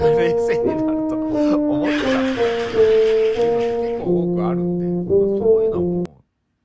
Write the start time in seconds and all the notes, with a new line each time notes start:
0.00 A#3
0.66 D#4
1.33 D4
2.03 C4
2.37 A#3
2.73 A3
3.35 A#3
4.05 F3
5.08 G3
5.40 A3
5.74 F3